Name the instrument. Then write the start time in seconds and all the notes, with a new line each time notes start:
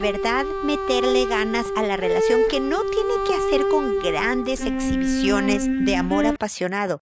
viola
0.00 G4
2.00 A4
2.52 G4
4.58 C4
6.10 D4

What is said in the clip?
verdad meterle ganas a la relación que no tiene que hacer con grandes exhibiciones de amor apasionado.